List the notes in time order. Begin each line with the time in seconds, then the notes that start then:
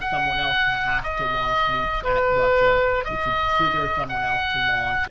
0.00 F#5
1.03 D#5
2.03 B4
3.04 D#5
4.09 F#5